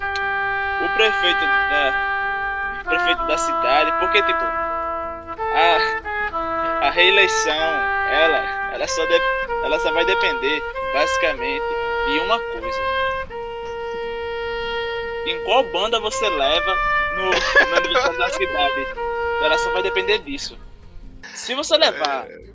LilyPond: \new Staff \with { instrumentName = "oboe" } { \time 4/4 \tempo 4 = 95 g'1~ | g'8 f'8 e'2.~ | e'8 a'4 gis'8 e'4 a'4 | g'2 c''4 ais'4~ |
ais'4 c''4 ais'2 | c''4 ais'2.~ | ais'4. c''8 d''4. c''8~ | c''8 b'8 c''4 ais'2 | }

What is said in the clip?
o prefeito da prefeito da cidade, porque tipo a a reeleição, ela ela só de, ela só vai depender basicamente de uma coisa. Em qual banda você leva no, no aniversário da cidade? Ela só vai depender disso. Se você levar